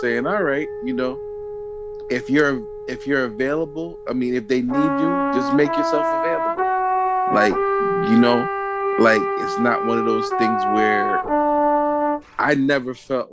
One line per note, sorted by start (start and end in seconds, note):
0.00 4.69 G#4
4.69 5.62 C#4
5.63 6.57 E4
6.57 7.51 F#4
7.53 10.30 G4
10.30 11.24 F#4
11.27 12.21 D4